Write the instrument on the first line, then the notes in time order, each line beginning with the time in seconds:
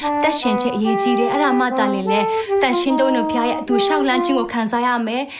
saxophone
0.01 D4
0.40 B3
0.83 G4
1.66 C4
2.04 A4
2.45 G4
2.67 F4
2.86 D#4
3.67 G4
4.07 F4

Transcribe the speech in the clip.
အသက်ရှင်ခြင်းအရေးကြီးတယ်အဲ့ဒါမှတာလင်လဲတန်ရှင်းတို့တို့ဖရားရဲ့အတူရှောက်လန်းခြင်းကိုခံစားရမယ်